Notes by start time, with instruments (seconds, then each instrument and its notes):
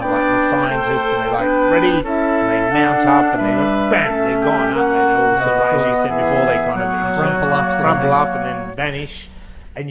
0.00 bassoon B3, clarinet D4, oboe D5, flute G5
0.69 bassoon A3, clarinet A4, oboe C5
1.36 bassoon B3, clarinet D4, oboe B4
2.02 bassoon C#4, clarinet E4, oboe A4, flute E5
2.69 clarinet D4, bassoon D4, flute F#5
3.35 bassoon G3, oboe B4, flute E5
4.03 bassoon A3, clarinet C#4, oboe A4
4.41 oboe G4
4.72 bassoon A#3, oboe F#4, flute F#5
5.39 clarinet B3, bassoon B3, flute D#5
6.08 bassoon E3, oboe G#4, flute E5
6.73 bassoon F#3, oboe F#4, flute C#5
7.40 clarinet A#3